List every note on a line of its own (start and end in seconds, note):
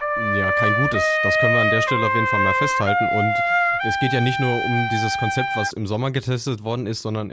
0.00 0.93 D5
0.93 1.87 D#5
1.87 2.82 C5
2.86 3.79 F5
3.79 5.70 G5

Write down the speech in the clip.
Ja, kein gutes. Das können wir an der Stelle auf jeden Fall mal festhalten. Und es geht ja nicht nur um dieses Konzept, was im Sommer getestet worden ist, sondern